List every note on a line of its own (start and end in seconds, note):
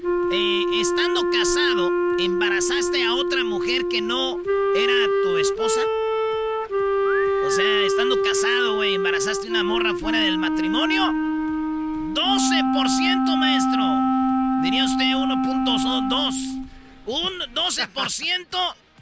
0.00 4.44 F4
4.44 5.56 G4
5.56 6.67 A4
6.69 9.46 G4
9.46 10.00 F4
10.00 12.22 D#4
12.22 16.67 C4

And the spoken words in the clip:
eh, estando casado, ¿embarazaste a otra mujer que no era tu esposa? O sea, estando casado, güey, ¿embarazaste una morra fuera del matrimonio? 12%, maestro. Diría usted 1.2. Un 12%